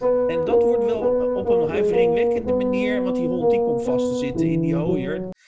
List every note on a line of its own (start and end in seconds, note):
0.01 0.49 B3
0.49 0.97 A#3
1.01 1.44 B3
1.44 1.68 A#3
1.72 1.92 G#3
1.92 2.40 A#3
2.46 3.40 B3
3.40 3.85 A#3
3.85 4.33 B3
4.34 4.83 E3
4.85 5.32 F#3